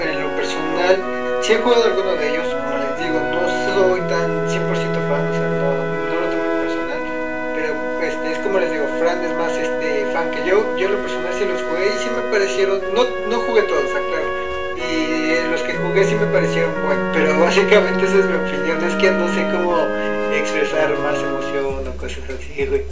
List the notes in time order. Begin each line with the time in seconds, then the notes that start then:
0.00 A#3 C#4 F#4 C#5
0.98 B3 D#5
1.52 A#3
1.98 B3 B4
2.46 C#4 E5
2.94 B2 D#4 F#5
3.95 E3 G#4 E5
5.94 E4
6.87 B3 D#4 F#5
10.83 F#4 D#5
12.79 A#3 C#5
14.78 B3 B4 D#5
15.74 E3 G#4 C#5
16.74 F#3 F#4 A#4
18.69 G3 D#4 D#5
19.69 G#3 G#4 C5
20.67 C#3 E4 C#5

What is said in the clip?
En lo personal, si he jugado alguno de ellos, como les digo, no soy tan 100% fan, o sea, no, no lo tomen personal. Pero este, es como les digo, Fran es más este fan que yo. Yo en lo personal sí los jugué y sí me parecieron, no, no jugué todos, aclaro. Y los que jugué sí me parecieron buenos. Pero básicamente esa es mi opinión. Es que no sé cómo expresar más emoción o cosas así, güey.